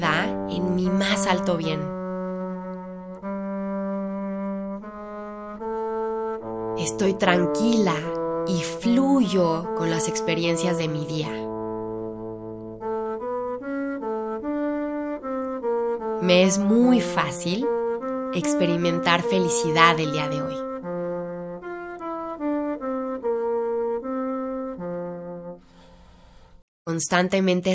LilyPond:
\new Staff \with { instrumentName = "bassoon" } { \time 4/4 \tempo 4 = 75 g,4 g4 fis2 | g2 gis4 a4 | a,4 d4 e4 fis8 gis8 | a4 e4 a,2 |
a8 b8 cis'8 a8 d'4 c'8 ais8 | a8 g8 f4 ais8 c'8 d'8 c'8 | ais4 c'4 f4 f'8 e'8 | d'8 c'8 ais4 c'4 f4 | }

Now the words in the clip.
da en mi más alto bien. Estoy tranquila y fluyo con las experiencias de mi día. Me es muy fácil experimentar felicidad el día de hoy. Constantemente